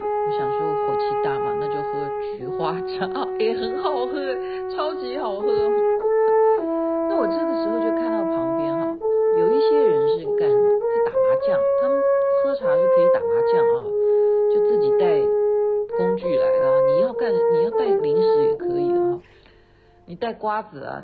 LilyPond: \new Staff \with { instrumentName = "horn" } { \time 4/4 \tempo 4 = 100 gis'1 | fis'1~ | fis'4 gis'4 a'4 e'4~ | e'2. a'4~ |
a'4 gis'4 ais'8 c''8 cis''4~ | cis''4 c''4 ais'4 gis'4~ | gis'2~ gis'8 ais'8 c''4~ | c''8 ais'4 a'16 g'16 a'4 f'4 | }